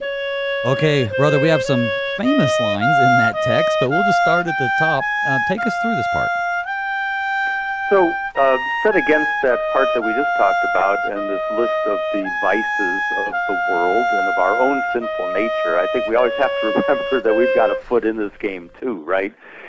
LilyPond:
\new Staff \with { instrumentName = "clarinet" } { \time 4/4 \tempo 4 = 108 cis''2 c''4 cis''4 | dis''4 f''4 dis''4 f''4 | g''4 gis''4 f''2 | g''2. ais''4 |
gis''4 dis''4 f''2 | dis''2 gis''2 | f''2. dis''4~ | dis''4 cis''2 c''4 | }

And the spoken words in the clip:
Okay, brother, we have some famous lines in that text, but we'll just start at the top. Uh, take us through this part. So, uh, set against that part that we just talked about and this list of the vices of the world and of our own sinful nature, I think we always have to remember that we've got a foot in this game too, right?